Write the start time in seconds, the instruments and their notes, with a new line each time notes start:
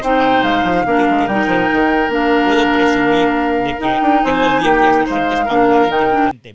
0.00 bassoon C4, clarinet D#4, oboe C5, flute G5
0.43 bassoon G#3, flute F5
0.63 bassoon F3
0.86 bassoon A#3, clarinet D4, oboe A#4
1.10 bassoon G#3
1.27 bassoon G3, clarinet D#4, flute G5
1.46 bassoon F3
1.72 bassoon D#3
2.08 bassoon A#3, clarinet D4, flute F5
3.78 clarinet D#4, bassoon D#4, flute G5
4.01 bassoon D4
4.23 bassoon C4, oboe C5, flute G#5
4.61 bassoon A#3, oboe G4, flute G5
5.06 bassoon G#3, oboe C5, flute F5
5.44 bassoon A#3, clarinet D4, oboe A#4
5.88 bassoon D#3, clarinet D#4, flute G5
6.11 clarinet D4